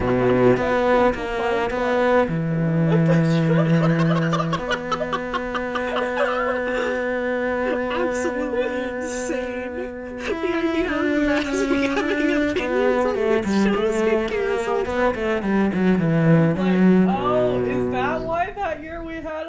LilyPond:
\new Staff \with { instrumentName = "cello" } { \time 4/4 \tempo 4 = 105 b,4 b4 ais4 b4 | e1 | b1~ | b1~ |
b2 e'4 d'4 | cis'4 d'4 b4 a8 g8 | a4 ais4 b8 a8 g8 fis8 | e4 fis4 b,2 | }